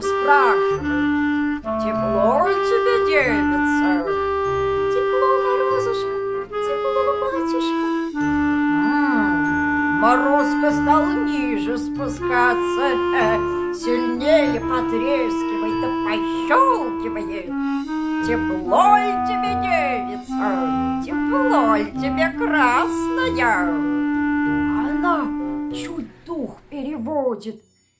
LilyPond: \new Staff \with { instrumentName = "clarinet" } { \time 4/4 \tempo 4 = 74 g'4 d'4 a4 g'4 | d'4 g'2. | gis'4 e'4 d'2~ | d'2. f'4~ |
f'4 e'8 d'8 e'2~ | e'4. cis'8 dis'4 b4~ | b4 c'4 d'4 c'8 d'8 | e'4 d'2. | }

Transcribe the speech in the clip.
спрашивает, «Тепло тебе, девица?» «Тепло, Морозушка, тепло, батюшка». М -м, Морозко стал ниже спускаться, э, сильнее потрескивает да пощелкивает. Тепло ли тебе, девица? Тепло ли тебе, красная? Она чуть дух переводит.